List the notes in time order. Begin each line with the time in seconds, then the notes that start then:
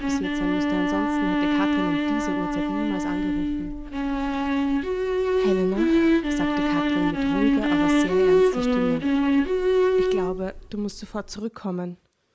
0.00 C#4
0.22 D4
3.91 C#4
4.83 F#4
5.77 E4
6.22 D4
7.13 C#4
7.62 D4
8.08 F#4
8.52 B3
9.01 C#4
9.45 F#4